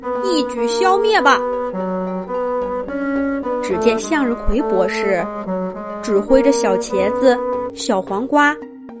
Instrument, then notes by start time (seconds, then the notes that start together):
bassoon
0.02 B3
0.55 A#3
1.15 B3
1.72 F#3
2.26 B3
2.87 C#4
3.42 B3
3.71 A3
4.02 G#3
4.57 A3
5.17 G#3
5.45 F#3
5.73 G#3
6.26 A#3
6.88 B3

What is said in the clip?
一举消灭吧！只见向日葵博士指挥着小茄子、小黄瓜，